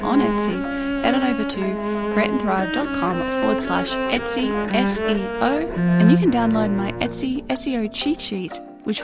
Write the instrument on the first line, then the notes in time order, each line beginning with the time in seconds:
cello
0.00 G#3
0.52 C#4
1.54 G#3
2.59 D#4
2.84 C#4
3.10 C4
3.64 C#4
3.88 C4
4.17 A#3
4.42 G#3
4.70 G3
4.95 A3
5.16 A#3
5.76 F3
6.25 A#2